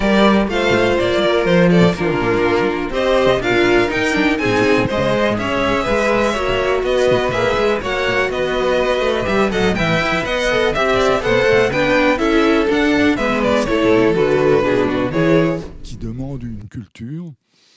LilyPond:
<<
  \new Staff \with { instrumentName = "violin" } { \time 4/4 \tempo 4 = 123 d''4 f''4 d''4 c''8 d''8 | ais'2 dis''4 f''4 | g''4 gis''4 dis''4 e''4~ | e''2 dis''4 e''4 |
fis''4 dis''2 e''8 fis''8 | g''4 fis''4 e''4 fis''4 | g''4 e''4 fis''4 e''8 d''8 | cis''4 b'2 cis''4 | }
  \new Staff \with { instrumentName = "violin" } { \time 4/4 ais'4 c''4. ais'4 a'8 | f'2 c''4 ais'4~ | ais'4 gis'4 c''4 cis''4 | b'4 cis''4 b'2 |
cis''4 b'2~ b'8 dis''8 | e''4 dis''4 e''8 d''8 c''4 | b'4 a'2 b'4 | a'2 gis'8 fis'8 gis'4 | }
  \new Staff \with { instrumentName = "viola" } { \time 4/4 g'4 f'2. | d'2 g'4 f'4 | dis'8 d'8 dis'4 gis'2~ | gis'4 fis'2 gis'4 |
fis'2. g'8 a'8 | b'4. a'8 g'4 a'4 | d'4 e'4 d'4 b4 | e'4 fis'4 d'4 e'4 | }
  \new Staff \with { instrumentName = "cello" } { \time 4/4 g4 a4 ais4 f4 | ais2 c'4 d'4 | dis'4 c'4 gis4 cis'4 | gis4 ais4 b4 ais8 gis8 |
ais4 b4. a8 g8 fis8 | e8 e'8 b4 c'4 b8 a8 | b4 cis'4 d'4 gis4 | a4 d4 b,4 e4 | }
>>